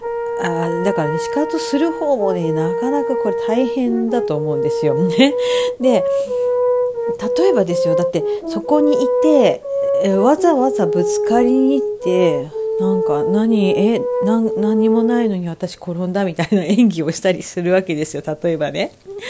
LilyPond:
\new Staff \with { instrumentName = "horn" } { \time 4/4 \tempo 4 = 125 ais'1~ | ais'8 a'8 ais'2. | fis'8 gis'8 ais'2 b'4 | cis''4 b'4. ais'8 b'4 |
c''4 gis'8 e'8 b'2 | cis''4 b'8 fis'8 gis'2~ | gis'4 b'4 a'2 | gis'4 b'4 a'2 | }